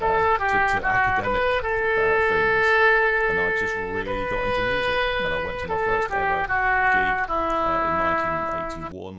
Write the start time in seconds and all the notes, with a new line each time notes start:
0.00 A4
0.39 G4
0.82 F#4
1.22 B4
1.62 A4
4.06 B4
5.68 A4
6.09 G4
6.48 F#4
7.27 E4